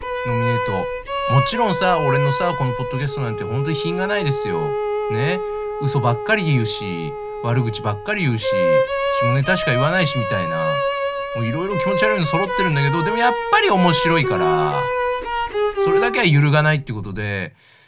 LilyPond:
\new Staff \with { instrumentName = "violin" } { \time 4/4 \tempo 4 = 118 b'2 cis''4 b'4~ | b'2 gis'2~ | gis'1~ | gis'1~ |
gis'8 c''4 cis''4 dis''4 cis''8~ | cis''2. c''4 | cis''8 b'8 ais'2 b'4 | fis'4 b'4 ais'8 gis'8 g'4 | }